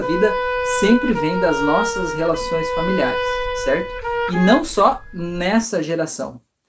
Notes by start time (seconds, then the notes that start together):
0.00 B4
1.14 A#4
2.33 B4
4.02 A#4
4.32 G#4